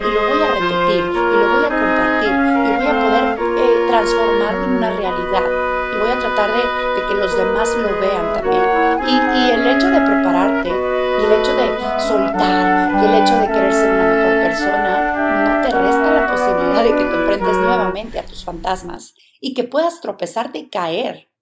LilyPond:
<<
  \new Staff \with { instrumentName = "flute" } { \time 4/4 \tempo 4 = 107 dis''4 c''4 cis''4 dis''4 | f''2 cis''2~ | cis''4 dis''2.~ | dis''2~ dis''8 e''8 fis''4 |
gis''8 fis''8 e''2 dis''4~ | dis''4 e''4 fis''4 g''4 | e''2 fis''4 e''4 | fis''8 e''8 d''2 cis''4 | }
  \new Staff \with { instrumentName = "oboe" } { \time 4/4 c''2 ais'4 gis'4~ | gis'8 ais'8 c''4 ais'2~ | ais'4 b'2.~ | b'2. cis''4 |
gis'2~ gis'8 ais'8 b'4~ | b'2 a'4 b'4 | a'2. g'4 | fis'2 b'4 ais'4 | }
  \new Staff \with { instrumentName = "clarinet" } { \time 4/4 gis'4 f'2 dis'4 | cis'4 c'4 f'2 | fis'1~ | fis'2 gis'4 fis'8 e'8 |
dis'4 cis'2 fis'4~ | fis'4 b8 cis'8 d'2 | cis'2 d'2 | cis'4 b8 cis'8 d'8 e'8 fis'4 | }
  \new Staff \with { instrumentName = "bassoon" } { \time 4/4 gis4 f4 ais4 c'4 | cis'4 a4 ais2 | fis4 b2.~ | b4 ais4 gis4 ais4 |
c'4 cis'2 b4 | a4 gis4 fis4 g4 | a2 d'2 | ais4 b4 b,4 fis4 | }
>>